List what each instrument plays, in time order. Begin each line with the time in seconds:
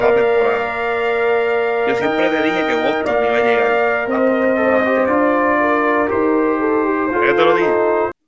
0.00 tuba A#3, trombone A#4, horn D5, trumpet F5
2.00 tuba D#4, horn D#5, trumpet G5
3.04 tuba A#3, horn D5, trumpet F5
4.06 tuba C4, horn C5, trumpet D#5
4.56 trombone A4
4.85 trombone G4
5.06 tuba D4, trombone F4, trumpet D5
5.60 horn A#4
6.07 tuba D#4, trombone G4, trumpet C5
6.59 horn A4
6.85 horn G4
7.10 tuba F4, trombone F4, horn A4
7.60 trombone D#4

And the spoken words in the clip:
la temporada. Yo siempre te dije que Boston no iba a llegar a postemporada este año. ¿Verdad que te lo dije?